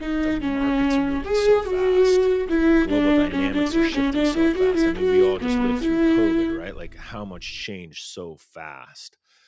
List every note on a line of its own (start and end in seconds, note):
0.00 0.40 D#4
0.40 1.23 C#4
1.24 1.65 G#4
1.65 2.48 F#4
2.48 2.88 E4
2.88 3.30 D4
3.31 3.52 C#4
3.53 3.71 D4
3.71 3.92 E4
3.93 4.13 C#4
4.13 4.34 D4
4.34 4.55 E4
4.55 4.74 F#4
4.74 4.94 E4
4.95 5.37 F#4
5.41 5.81 B3
5.81 6.64 E4